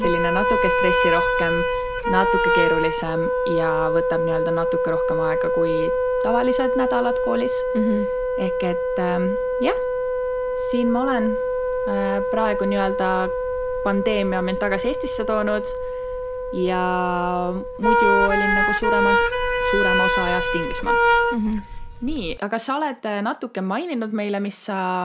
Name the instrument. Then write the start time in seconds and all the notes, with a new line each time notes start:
oboe
0.00 B4
2.03 A#4
3.04 B4
17.82 A#4
18.28 G#4
18.82 A#4
19.30 B4
20.85 A#4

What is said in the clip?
selline natuke stressirohkem, natuke keerulisem ja võtab nii-öelda natuke rohkem aega kui tavalised nädalad koolis mm. -hmm. ehk et ähm, jah, siin ma olen äh, praegu nii-öelda pandeemia on mind tagasi Eestisse toonud ja muidu olin nagu suuremas, suurema osa ajast Inglismaal Mm -hmm. nii, aga sa oled äh, natuke maininud meile, mis sa